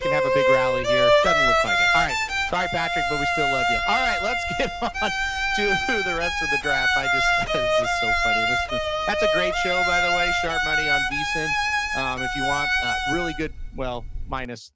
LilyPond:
\new Staff \with { instrumentName = "violin" } { \time 4/4 \tempo 4 = 143 c''2 d''4 e''4 | f''4 a''8 g''8 f''2~ | f''2.~ f''8. g''16~ | g''2~ g''8. gis''4 fis''16~ |
fis''8. f''4 dis''4 f''4~ f''16~ | f''8. dis''2 f''4~ f''16~ | f''4 fis''4. gis''4.~ | gis''4 fis''2. | }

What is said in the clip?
can have a big rally here. Doesn't look like it. All right. Sorry, Patrick, but we still love you. All right, let's get on to the rest of the draft. I just it's just so funny. Listen, that's a great show, by the way. Sharp money on VSIN. Um, if you want uh, really good, well, minus